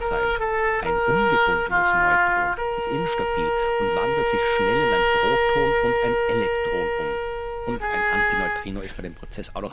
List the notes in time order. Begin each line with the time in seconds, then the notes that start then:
0.00 A#4
0.39 A4
0.84 A#4
1.70 F4
2.57 A#4
7.80 G#4